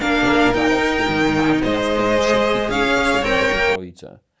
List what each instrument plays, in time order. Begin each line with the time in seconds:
0.00 cello A#3, viola D4, violin A#4 F5
0.53 cello D#4, viola D#4, violin G5
1.08 cello D#3
1.62 cello G#3, violin C5 D#5
2.16 viola G#4
2.69 cello C#4, violin C#5 F5
3.22 cello C4, viola A#4, violin G5
3.52 cello A#3